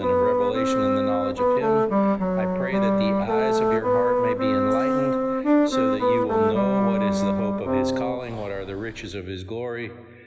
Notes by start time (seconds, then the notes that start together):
0.00 B3
0.52 C4
1.36 B3
1.60 A3
1.90 G3
2.19 F#3
2.71 G3
3.26 A3
3.81 B3
4.36 C4
5.43 D4
5.70 C4
5.99 B3
6.28 A3
6.53 G3
7.63 C3